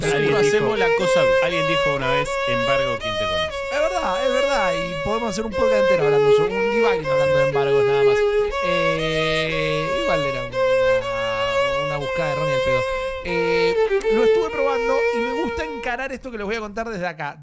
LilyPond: \new Staff \with { instrumentName = "violin" } { \time 4/4 \tempo 4 = 120 gis'4. ais'8 c''4 cis''4 | b'8 cis''4. dis''4 cis''4~ | cis''2. c''4 | gis'4 ais'4 c''4 gis'4~ |
gis'4 cis''4 dis''4 cis''4~ | cis''4 c''4 cis''2 | c''2~ c''8 ais'4 a'16 g'16 | a'4 ais'2. | }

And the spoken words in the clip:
Nosotros alguien hacemos dijo- la cosa bien. Alguien dijo una vez, embargo, quien te conoce. Es verdad, es verdad. Y podemos hacer un podcast entero hablando, sobre un debugging hablando de embargos nada más. Eh, igual era una, una buscada de Ronnie al pedo. Eh, lo estuve probando y me gusta encarar esto que les voy a contar desde acá.